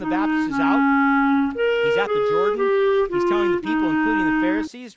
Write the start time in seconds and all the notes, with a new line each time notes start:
0.00 D#4
0.48 C#4
1.54 A#4
2.06 G#4
2.56 G4
3.08 F4
3.62 D#4